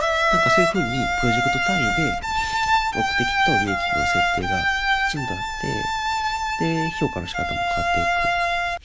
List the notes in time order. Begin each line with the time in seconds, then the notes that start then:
0.00 E5
0.74 F5
2.22 A5
2.92 G5
3.67 F5
4.42 G5
5.16 A5
7.33 F5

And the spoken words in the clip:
なんかそういうふうにプロジェクト単位で目的と利益の設定がきちんとあってで評価の仕方も変わっていく